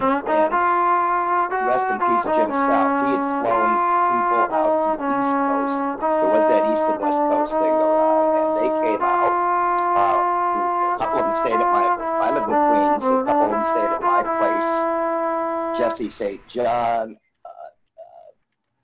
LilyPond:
\new Staff \with { instrumentName = "trombone" } { \time 4/4 \tempo 4 = 120 cis'8 dis'8 f'2 fis'4 | f'8 dis'8 cis'2 f'4~ | f'4 dis'4 cis'2 | dis'2 d'4 dis'4~ |
dis'2 f'2~ | f'2 e'4 f'4 | e'4 d'4 c'8 d'8 e'4 | f'8 e'2.~ e'8 | }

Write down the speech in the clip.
and rest in peace, Jim South. He had flown people out to the East Coast. There was that East and West Coast thing going on, and they came out. Uh, a couple of them stayed at my. I lived in Queens. A couple of them stayed at my place. Jesse St. John, uh, uh,